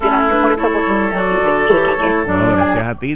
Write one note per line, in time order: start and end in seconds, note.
0.00 0.83 A3
0.00 0.29 C#4
0.00 0.57 E4
0.00 0.27 A4
0.28 0.56 D4
0.28 0.57 B4
0.56 1.12 E4
0.56 2.54 A4
0.56 1.14 C#5
0.87 1.12 G3
1.12 1.40 F#3
1.12 1.70 F#4
1.12 1.69 D5
1.42 1.68 D3
1.68 1.96 E3
1.68 1.98 G4
1.68 2.26 C#5
1.97 2.25 A3
1.97 2.25 E4
2.25 2.83 F#3
2.25 2.81 D4
2.25 2.83 D5
2.54 2.83 G#4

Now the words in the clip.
gracias por esta oportunidad, Quique. No, gracias a ti.